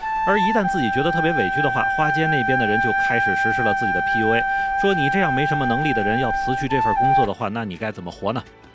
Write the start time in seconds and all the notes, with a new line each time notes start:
0.00 A5
0.62 G5
6.68 A5
6.96 G5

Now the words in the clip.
而一旦自己觉得特别委屈的话，花街那边的人就开始实施了自己的 PUA，说你这样没什么能力的人要辞去这份工作的话，那你该怎么活呢？